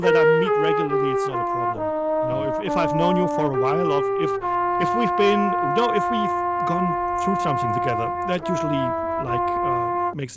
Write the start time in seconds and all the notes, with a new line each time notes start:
0.02 A#4
0.46 G#4
0.88 G4
1.32 F4
1.76 D#4
2.64 D4
3.53 G4
4.41 F4
8.38 E4
9.26 F4